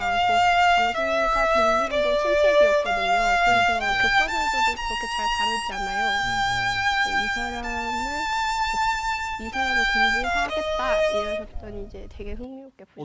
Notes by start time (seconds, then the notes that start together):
0.00 F5
0.94 E5
1.90 D5
2.85 F5
3.80 G5
4.28 A5
4.76 A#5
5.71 G5
7.63 A5
9.52 G5
10.23 F5
10.49 D#5